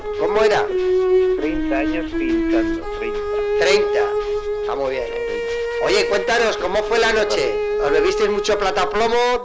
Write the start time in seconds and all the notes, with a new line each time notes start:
0.00 G#4
0.68 F#4
1.38 D#4
2.12 E4
2.81 G#4
4.92 A#4
6.32 G#4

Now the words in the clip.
¿Cómo era? 30 años pinchando, 30. 30. Está muy bien, ¿eh? 30. Oye, cuéntanos, ¿cómo fue la noche? ¿Os bebisteis mucho plata plomo?